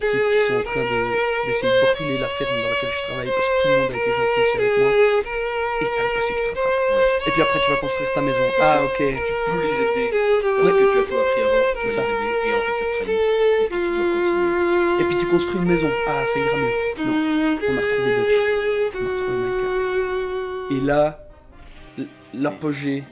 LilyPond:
\new Staff \with { instrumentName = "violin" } { \time 4/4 \tempo 4 = 92 gis'4 ais'4. c''8 cis''4~ | cis''4 c''4 ais'4 gis'4 | ais'2 c''4 cis''4 | c''2 ais'4. gis'8 |
g'4 c''4 ais'2 | a'4 f'2. | ais'2 dis'4 gis'4~ | gis'4 fis'2. | }